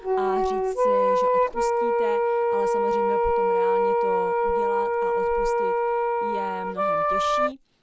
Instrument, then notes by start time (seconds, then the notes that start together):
saxophone
0.00 F#4
0.74 B4
1.53 A#4
6.75 D5